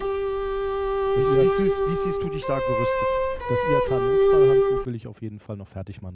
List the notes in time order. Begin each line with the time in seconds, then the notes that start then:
0.00 G4
2.41 C5
3.40 B4
3.87 G4